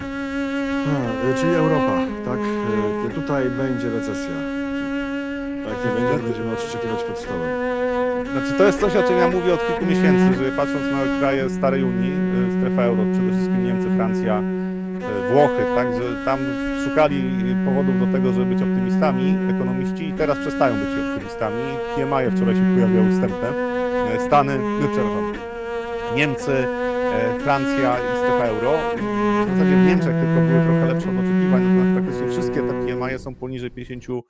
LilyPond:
\new Staff \with { instrumentName = "cello" } { \time 4/4 \tempo 4 = 58 cis'4 c'4 gis4 cis'4~ | cis'4. b8 ais4 b4 | cis'8 b8 ais8 fis8 cis'4 fis4~ | fis2~ fis8 b4 cis'8~ |
cis'8 fis2. cis'8~ | cis'8 ais4 fis4 b4 gis8~ | gis8 ais4 b4 cis'8 b8 ais8 | gis8 fis8 e4 fis4 b,4 | }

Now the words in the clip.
Ha, czyli Europa, tak? E, Tutaj będzie recesja. Jak nie będzie, to Znaczy- będziemy odszczekiwać pod stołem. Znaczy, to jest coś, o czym ja mówię od kilku miesięcy, że patrząc na kraje starej Unii, y, strefa euro, przede wszystkim Niemcy, Francja, y, Włochy, tak, że tam szukali y, powodów do tego, żeby być optymistami, ekonomiści i teraz przestają być optymistami. PMI wczoraj się pojawiały wstępne. E, Stany, no, przepraszam, Niemcy, Francja i strefa euro i w zasadzie w Niemczech tylko były trochę lepsze od oczekiwań, natomiast praktycznie wszystkie te PMI są poniżej 50